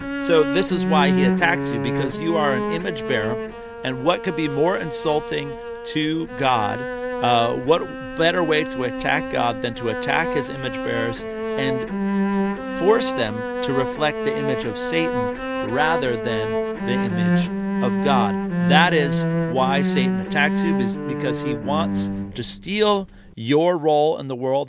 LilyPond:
\new Staff \with { instrumentName = "cello" } { \time 4/4 \tempo 4 = 86 cis'4 fis4 cis4 gis4 | a4 ais2.~ | ais4 b2 c'4~ | c'2 b4 c'4 |
a4 g4 c'4 b4 | a4 b4 c'8 b8 a4 | g8 f8 g4. f8 e4 | fis4 g4 d4 g,4 | }